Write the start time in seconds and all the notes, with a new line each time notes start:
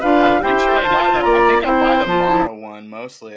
0.00 D4 F4 B4 F5
0.41 E4 G4 C5 G5
0.82 F4 A5
1.21 A#3 D5 A#5
1.62 C4 E4 C5 G5
2.05 F3 F4 A5
2.27 E4